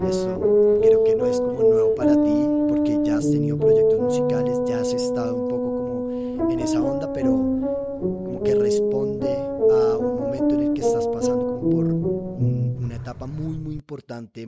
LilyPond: \new Staff \with { instrumentName = "tuba" } { \time 4/4 \tempo 4 = 150 fis4 gis4 a4 b4 | a4 d'2. | d4 a4 b2~ | b1 |
e'8 dis'8 cis'4 c'4 cis'4 | fis4 gis2 cis'4 | a4 b8 cis'8 d'4 ais4 | b4 e4 fis4 b,4 | }